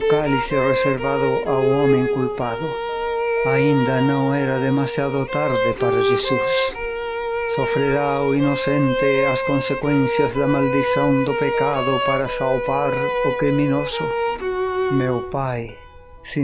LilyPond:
\new Staff \with { instrumentName = "violin" } { \time 4/4 \tempo 4 = 125 a'8 ais'8 c''4 ais'4 gis'4~ | gis'4 ais'2.~ | ais'2. c''4 | g'4 c''4 ais'2~ |
ais'4. c''2~ c''8~ | c''8 ais'4 b'2 ais'8~ | ais'8 cis''4 b'2~ b'8~ | b'4 ais'4 fis'2 | }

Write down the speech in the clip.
cálice reservado ao homem culpado. Ainda não era demasiado tarde para Jesus. Sofrerá o inocente as consequências da maldição do pecado para salvar o criminoso? Meu Pai, se